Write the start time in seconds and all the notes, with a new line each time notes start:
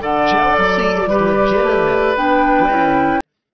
0.00 D3 A4 D5 F#5
0.57 F#3 D5
1.06 G3 G4 B4
1.62 A3
2.16 B3 D4 G5
2.69 C#4 E4